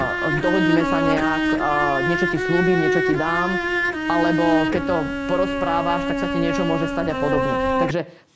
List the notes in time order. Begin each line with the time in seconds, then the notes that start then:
0.00 F4
0.39 D#4
0.79 C#4
1.19 D#4
1.59 F4
2.35 F#4
3.14 F4
3.93 D#4
4.75 C#4
7.10 C4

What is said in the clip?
dohodnime sa nejak, a niečo ti slúbim, niečo ti dám, alebo keď to porozprávaš, tak sa ti niečo môže stať a podobne. Takže